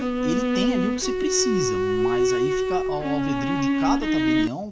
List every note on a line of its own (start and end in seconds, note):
0.00 0.99 B3
1.02 3.00 F#4
3.01 4.01 C#4
4.01 4.47 D#4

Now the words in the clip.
ele tem ali o que você precisa, mas aí fica ao alvedrio de cada tabelião